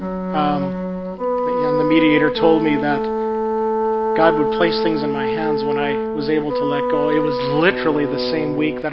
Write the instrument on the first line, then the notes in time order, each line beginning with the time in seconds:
bassoon
0.00 F#3
1.17 B3
2.34 A3
6.47 B3
7.66 B2